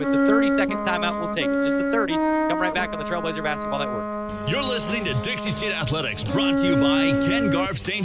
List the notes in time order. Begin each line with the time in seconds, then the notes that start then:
0.00 C#4
0.68 G#3
1.38 C#4
2.08 D#4
2.76 G#3
6.27 C#4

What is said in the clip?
It's a 30 second timeout. We'll take it. Just a 30. Come right back on the Trailblazer Basketball Network. You're listening to Dixie State Athletics, brought to you by Ken Garff St.